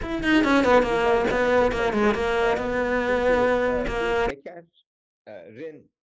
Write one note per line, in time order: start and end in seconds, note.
0.02 0.23 E4
0.23 0.44 D#4
0.44 0.64 C#4
0.64 0.82 B3
0.82 1.25 A#3
1.30 1.71 B3
1.71 1.92 A#3
1.92 2.14 G#3
2.14 2.57 A#3
2.57 3.85 B3
3.87 4.30 A#3